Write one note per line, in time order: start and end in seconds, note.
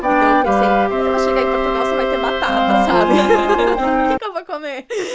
0.00 0.44 B3
0.00 0.44 D4
0.00 0.44 D5
0.00 0.44 G5
0.44 0.90 G3
0.44 2.42 G4
0.44 0.89 B4
0.44 0.89 F5
0.89 2.44 C4
0.89 4.18 C5
0.89 2.44 E5
2.44 2.66 G#3
2.44 2.88 C4
2.44 2.87 F5
2.66 2.88 G3
2.87 3.07 F3
2.87 3.76 F4
2.87 3.74 G#5
3.07 3.29 G3
3.33 3.55 G#3
3.55 3.77 A#3
3.74 4.18 C4
3.74 4.18 D#4
3.74 4.18 G5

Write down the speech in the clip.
Então eu pensei, eu vou chegar em Portugal, só vai ter batata, sabe? O que, que eu vou comer?